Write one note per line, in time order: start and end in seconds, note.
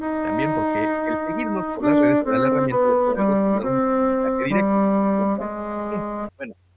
0.00 1.79 D#4
1.81 2.24 D4
2.24 2.69 C4
2.69 3.14 B3
3.16 3.61 G3
3.61 4.49 C4
4.49 5.38 G3
5.38 6.28 G#3